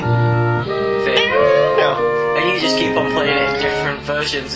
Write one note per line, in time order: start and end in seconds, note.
0.00 0.64 A#2
0.00 0.65 D4
0.00 0.66 F4
0.00 0.65 A#4
0.64 1.28 G3
0.64 1.28 G4
0.64 1.31 A#4
0.64 1.95 D#5
1.28 1.94 A3
1.28 2.57 F4
1.28 1.95 C5
1.95 2.60 A#3
1.95 2.58 A#4
1.95 2.60 D5
2.58 3.24 C4
2.58 3.25 D#4
2.58 3.87 G#4
2.58 3.26 D#5
3.24 3.88 C#4
3.24 3.58 C#4
3.24 3.57 F5
3.57 3.88 D#4
3.57 3.88 F#5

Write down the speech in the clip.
Theme. No. And you just keep on playing it in different versions.